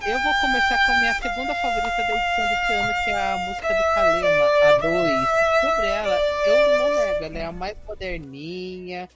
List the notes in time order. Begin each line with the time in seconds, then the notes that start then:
0.00 G5
1.21 F5
3.63 E5
4.22 D5
4.81 E5
6.04 D5